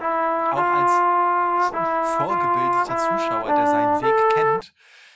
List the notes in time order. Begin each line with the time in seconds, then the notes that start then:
0.00 E4
0.56 F4
1.73 E4
2.29 F4
2.88 E4
3.47 D4
4.01 A4